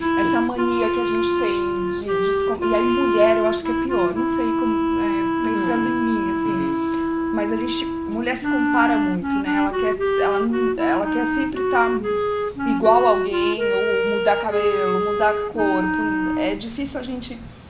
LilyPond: \new Staff \with { instrumentName = "clarinet" } { \time 4/4 \tempo 4 = 116 e'4 f'2. | g'4 f'2 e'8 f'8 | e'1~ | e'1~ |
e'16 d'4. cis'8 d'8 fis'8 g'8.~ | g'16 fis'8 e'8 dis'4 fis'4 gis'8.~ | gis'16 cis'8 fis'4 f'8 ais'4.~ ais'16 | gis'2 dis'2 | }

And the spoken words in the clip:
Essa mania que a gente tem de, de se E aí, mulher, eu acho que é pior. Não sei como. é, pensando Uhum. em mim, assim. Uhum. Mas a gente. Mulher se compara muito, né? Ela quer, ela, ela quer sempre estar igual a alguém, ou mudar cabelo, mudar corpo. É difícil a gente